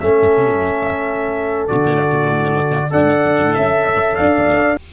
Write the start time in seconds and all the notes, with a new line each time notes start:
0.00 A3 C#4 A4 E5
1.67 D3 F#4 D5
2.90 D4 A4 D5 F#5
3.53 C#4 E5
4.15 D4 D5 F5